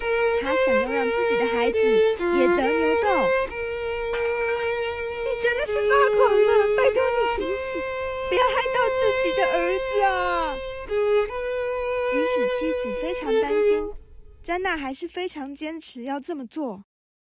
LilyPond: \new Staff \with { instrumentName = "violin" } { \time 4/4 \tempo 4 = 138 ais'4 c''4 ais'2 | a'4 f'4 ais'4 c''4 | ais'1~ | ais'4 gis'2. |
ais'4 c''2.~ | c''1~ | c''4 gis'4 b'2~ | b'2~ b'8 a'8 gis'4 | }